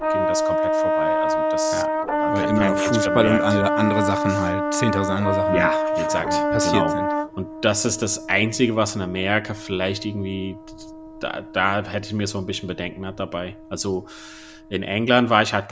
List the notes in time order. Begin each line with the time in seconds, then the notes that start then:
0.00 D#4
2.08 D4
5.19 D#4
6.23 D4
7.26 D#4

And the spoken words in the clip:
ging das komplett vorbei. Also das ja. Weil immer noch Fußball und andere Sachen halt, 10.000 andere Sachen ja, exakt, passiert genau. sind. Und das ist das Einzige, was in Amerika vielleicht irgendwie, da, da hätte ich mir so ein bisschen Bedenken dabei. Also in England war ich halt